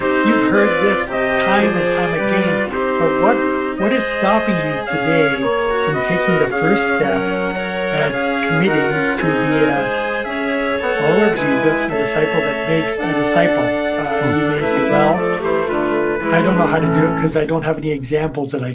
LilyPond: <<
  \new Staff \with { instrumentName = "trumpet" } { \time 4/4 \tempo 4 = 111 c''4 d''4 dis''4 d''4~ | d''4 c''2 dis''4~ | dis''4 f''4 cis''4 dis''4 | f''4 fis''2 f''4 |
fis''4 gis''2 e''4 | fis''4 gis''4 e''2 | fis''2. e''4 | d''8 c''8 b'2 a'4 | }
  \new Staff \with { instrumentName = "clarinet" } { \time 4/4 g'8 a'8 b'4 c''2 | b'4 g'2 c''4~ | c''4 cis''2 b'8 ais'8 | gis'4 ais'4 cis''2 |
ais'4 gis'8 ais'8 c''4 cis''4~ | cis''4 b'4 cis''2 | d''2 a'4 b'4 | a'8 g'8 f'4 e'8 d'8 cis'4 | }
  \new Staff \with { instrumentName = "cello" } { \time 4/4 dis'4 f'4 g'4 gis'4 | g'8 f'8 dis'2 gis'4~ | gis'2~ gis'8 fis'4. | cis'2 ais'4 gis'4 |
fis'8 f'8 dis'4 gis'2 | a'4 e'4 a'2~ | a'2 d'4 e'4 | a2 gis4 e4 | }
  \new Staff \with { instrumentName = "bassoon" } { \time 4/4 c'2 c4 f4 | g4 c'2 gis4~ | gis4 cis'4 ais4 b4 | cis'4 fis2 cis'4 |
dis'8 cis'8 c'4 gis4 cis'4 | b16 a8. gis4 a2 | d'2. a8 g8 | f8 e8 d4 e4 a,4 | }
>>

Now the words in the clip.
you've heard this time and time again. But what what is stopping you today from taking the first step at committing to be a follower of Jesus, a disciple that makes a disciple. Uh, hmm. You may say, well, I don't know how to do it because I don't have any examples that I